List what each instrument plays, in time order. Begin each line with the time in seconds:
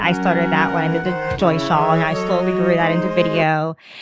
0.00 cello F#3, clarinet C#4 F#5, violin A#4
0.70 cello E3
1.03 cello D#3, clarinet D#4, violin C5
1.38 cello C#3, clarinet E4 E5, violin C#5
1.73 cello E3, clarinet G#4
2.08 cello F#3, clarinet A4 D#5
2.44 clarinet F#4
2.75 cello G#3, clarinet D#4, violin C5
3.11 clarinet G#4
3.30 clarinet F#4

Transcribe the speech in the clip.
I started that when I did the Joy Shawl, and I slowly grew that into video.